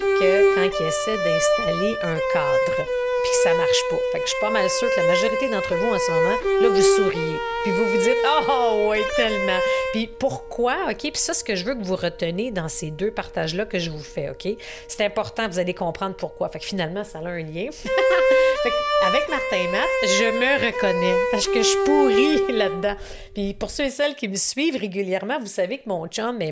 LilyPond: \new Staff \with { instrumentName = "violin" } { \time 4/4 \tempo 4 = 84 g'4 d''2 c''4 | b'2 c''2 | b'4 g'4 ais'2~ | ais'8 c''16 d''16 c''4 ais'2~ |
ais'1~ | ais'1~ | ais'4 c''4 d''4 c''4~ | c''4 b'4 g'2 | }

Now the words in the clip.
que quand il essaie d'installer un cadre, puis que ça marche pas. Fait que je suis pas mal sûre que la majorité d'entre vous en ce moment, là, vous souriez, puis vous vous dites «Oh, ouais, tellement!» Puis pourquoi, OK? Puis ça, ce que je veux que vous retenez dans ces deux partages-là que je vous fais, OK? C'est important, vous allez comprendre pourquoi. Fait que finalement, ça a un lien. fait que avec Martin et Matt, je me reconnais, parce que je pourris là-dedans. Puis pour ceux et celles qui me suivent régulièrement, vous savez que mon chum, mais